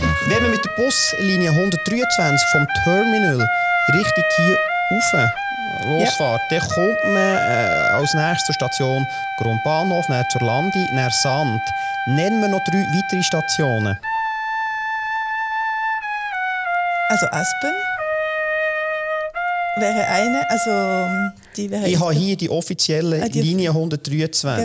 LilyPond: \new Staff \with { instrumentName = "trumpet" } { \time 4/4 \tempo 4 = 90 cis''4 dis''2 f''4 | g''4 f''4 dis''4 f''4 | g''2 dis''4 f''4 | g''1~ |
g''1~ | g''4 a''2. | gis''8 fis''8 f''4 fis''4 dis''4~ | dis''4 f''2. | }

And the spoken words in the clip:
Wenn man mit der Buslinie 123 vom Terminal Richtung hier rauf losfährt, dann kommt man äh, als nächstes zur Station Grundbahnhof, dann zur Landi, dann Sand. Nennen wir noch drei weitere Stationen. Also Aspen wäre eine, also die wäre. Ich habe hier die offizielle Ah, die- Linie 123.